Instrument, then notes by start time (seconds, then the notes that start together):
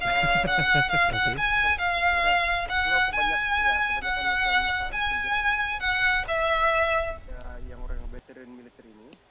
violin
0.00 F5
0.46 F#5
0.89 F5
1.12 F#5
1.37 G#5
1.78 F5
2.68 F#5
3.12 G#5
4.01 F#5
4.92 G#5
5.79 F#5
6.27 E5